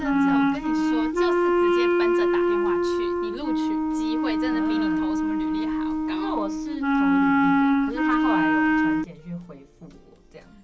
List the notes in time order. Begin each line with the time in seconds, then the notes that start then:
0.00 C#4
0.59 D#4
1.13 F4
3.39 D#4
6.79 C#4
7.93 D#4